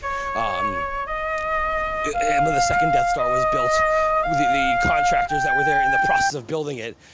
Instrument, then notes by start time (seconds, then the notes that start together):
flute
0.01 C#5
1.06 D#5
2.13 F5
3.17 D#5
4.22 F5
5.28 G5